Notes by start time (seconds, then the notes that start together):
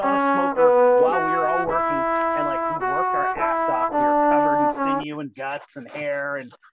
0.02 C#4
0.55 B3
1.11 F#4
1.69 E4
2.80 F#4
3.38 E4
3.91 D4
4.75 C#4